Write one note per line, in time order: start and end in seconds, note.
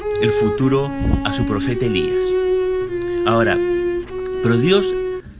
0.00 0.58 G#4
0.60 1.73 C#4
1.73 2.87 F#4
2.87 4.03 F4
4.09 5.20 F#4